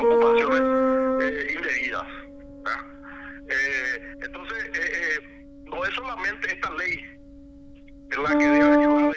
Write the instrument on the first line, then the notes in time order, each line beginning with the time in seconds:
bassoon
0.00 A#3
0.45 C4
1.30 C#4
8.27 D4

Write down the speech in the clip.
ocupaciones eh, indebidas. Eh, entonces, eh, no es solamente esta ley en la que debe ayudar a la